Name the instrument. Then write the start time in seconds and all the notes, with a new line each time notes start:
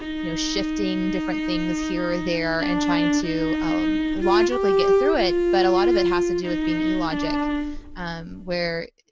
viola
0.00 D#4
2.60 D4
3.23 D#4
4.21 F4
4.50 G4
5.17 F4
6.43 D#4
7.10 D4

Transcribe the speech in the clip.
you know shifting different things here or there and trying to um, logically get through it but a lot of it has to do with being illogic um, where